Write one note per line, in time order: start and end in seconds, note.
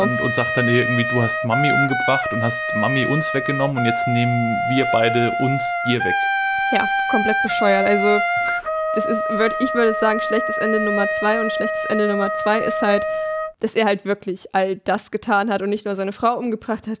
0.00 1.49 D#5
1.50 1.88 F5
1.90 2.23 F#5
2.23 3.73 D#5
3.75 5.98 F5
5.98 7.48 G5
7.48 8.61 F5
8.65 13.52 D#5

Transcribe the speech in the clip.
dann und, und sagt dann irgendwie, du hast Mami umgebracht und hast Mami uns weggenommen und jetzt nehmen wir beide uns dir weg. Ja, komplett bescheuert. Also das ist, würd, ich würde sagen, schlechtes Ende Nummer zwei und schlechtes Ende Nummer zwei ist halt, dass er halt wirklich all das getan hat und nicht nur seine Frau umgebracht hat,